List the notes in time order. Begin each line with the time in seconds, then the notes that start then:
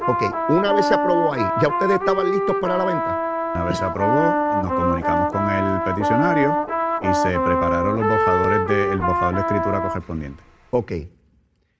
0.00 F4
0.32 E4
0.66 D4
1.34 E4
1.68 F4
2.00 G4
2.64 E4
3.98 D4
4.68 C4
5.02 D4
5.32 E4
6.01 D4
6.68 E4
7.02 D4
7.32 C4
8.00 A4
8.66 G4
9.01 F4
9.32 E4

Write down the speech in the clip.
Ok, una vez se aprobó ahí, ¿ya ustedes estaban listos para la venta? Una vez se aprobó, nos comunicamos con el peticionario y se prepararon los bojadores del bojador de escritura correspondiente. Ok.